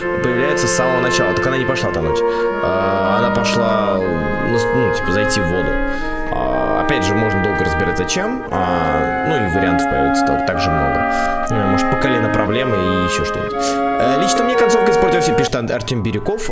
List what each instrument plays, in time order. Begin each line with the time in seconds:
0.00 bassoon F3, clarinet F4, oboe A4, flute C5
2.00 bassoon A#3, oboe A#4, flute C#5
2.50 bassoon G#3
2.99 bassoon G3, clarinet D#4, flute D#5
3.99 bassoon G#3, oboe G#4, flute C5
4.50 bassoon A#3
5.00 bassoon C4
5.49 bassoon C#4
5.99 bassoon D#4, flute A#4
6.51 oboe G4
8.48 bassoon C4, oboe G#4, flute F#5
9.51 clarinet C#4, bassoon C#4, flute F5
10.50 clarinet A#3, oboe G4, flute D#5
11.48 clarinet C4, bassoon C4, oboe G#4
11.99 clarinet D#4
12.50 bassoon G#3, clarinet G#4, oboe C5
13.49 bassoon C#4, oboe C#5, flute F5
13.99 bassoon C4
14.49 bassoon A#3, clarinet A#4, flute F#5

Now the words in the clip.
появляется с самого начала. Так она не пошла тонуть. А, она пошла, ну, ну, типа, зайти в воду. А, опять же, можно долго разбирать, зачем. А, ну и вариантов появится так, также много. Э, Может, по колено проблемы и еще что-нибудь. Э, Лично мне концовка испортила все, пишет Ар- Артем Бирюков.